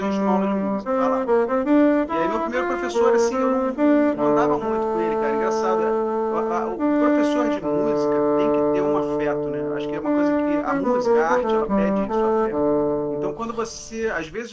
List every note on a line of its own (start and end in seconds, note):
0.00 0.82 G3
0.84 1.26 C4
1.26 1.47 A#3
1.47 1.64 C4
1.64 2.06 D4
2.08 2.50 E4
2.52 2.93 F4
2.93 3.30 A#3
3.30 3.72 C4
3.76 4.16 D4
4.16 4.57 D3
4.59 6.77 A3
6.77 7.60 D4
7.61 10.00 D3
10.02 10.64 D4
10.66 10.82 C#4
10.82 11.03 B3
11.03 11.24 A#3
11.26 11.42 B3
11.42 11.62 A3
11.68 12.07 G3
12.07 12.49 A3
12.50 13.33 D3